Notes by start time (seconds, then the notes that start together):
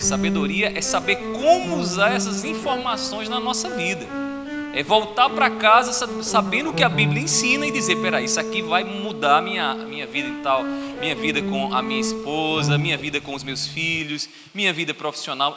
0.01 G3
0.81 C4
1.02 B3
1.19 A3
1.43 C4
1.63 F3
2.01 G3
2.43 A3
2.66 B3
2.85 C4
3.25 A3
3.64 B3
4.07 C#4
4.45 D4
4.86 G#3
5.29 A3
5.66 B3
6.06 A3
6.28 G3
6.45 F#3
6.71 E3
6.92 D3
7.31 A3
10.14 D4
10.54 C#4
10.96 B3
11.14 A3
11.36 G3
11.75 A3
12.56 D3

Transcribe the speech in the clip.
Sabedoria é saber como usar essas informações na nossa vida. É voltar para casa sabendo o que a Bíblia ensina e dizer, peraí, isso aqui vai mudar a minha, minha vida em tal, minha vida com a minha esposa, minha vida com os meus filhos, minha vida profissional.